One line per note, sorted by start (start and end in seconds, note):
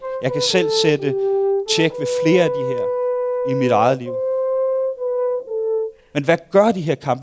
0.00 0.24 C5
0.27 0.50 B4
0.50 0.97 A4
0.98 1.66 G4
1.66 1.89 A4
1.90 4.03 B4
4.04 4.97 C5
4.97 5.44 B4
5.46 5.94 A4